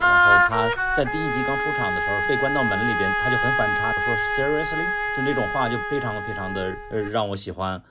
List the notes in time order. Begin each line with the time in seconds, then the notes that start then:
0.00 F4
0.51 A#4
0.75 F#4
1.04 G#4